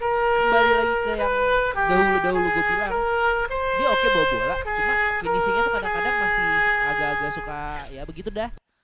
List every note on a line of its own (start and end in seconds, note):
0.00 1.17 A#4
1.18 1.74 B4
1.74 2.33 G4
2.33 2.89 G#4
2.89 3.48 A#4
3.49 4.65 C5
4.65 5.23 G#4
5.25 5.83 A#4
5.83 7.58 G#4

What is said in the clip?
kembali lagi ke yang dahulu-dahulu gue bilang dia oke bawa bola, cuma finishingnya tuh kadang-kadang masih agak-agak suka ya begitu dah.